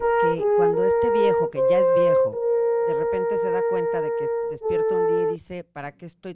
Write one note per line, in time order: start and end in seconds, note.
0.00 0.37 A#4
0.38 0.73 G#4
0.73 1.50 A#4
1.55 2.31 C5
2.32 4.61 A#4
4.61 5.36 A4